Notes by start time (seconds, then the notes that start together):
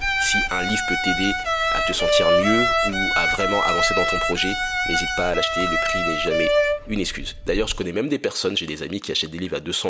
0.00 G5
0.49 F#5
1.44 E5
1.99 D5
2.42 E5
2.92 F#5
3.38 E5
4.35 F#5
5.33 E5
6.30 D5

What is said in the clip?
Si un livre peut t'aider à te sentir mieux ou à vraiment avancer dans ton projet, n'hésite pas à l'acheter, le prix n'est jamais une excuse. D'ailleurs, je connais même des personnes, j'ai des amis qui achètent des livres à 200